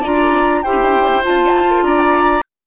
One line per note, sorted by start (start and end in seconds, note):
0.00 0.64 D4
0.00 0.63 F4
0.00 0.60 D5
0.00 0.62 A#5
0.62 1.24 E4
0.62 1.22 G4
0.62 1.84 C5
0.62 1.22 G5
1.22 2.42 F4
1.22 1.81 F4
1.22 1.84 A5
1.81 2.42 D4
1.81 2.42 D5
1.81 2.42 A#5